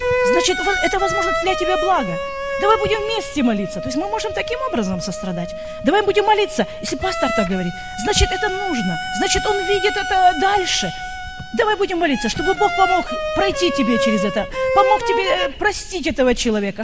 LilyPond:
\new Staff \with { instrumentName = "violin" } { \time 4/4 \tempo 4 = 124 b'4 fis''4 e''4 dis''4 | cis''2. dis''4~ | dis''1~ | dis''2~ dis''8 e''4 fis''8~ |
fis''1~ | fis''1~ | fis''4 gis''8 fis''8 f''4 dis''4 | cis''2 c''4 ais'8 c''16 cis''16 | }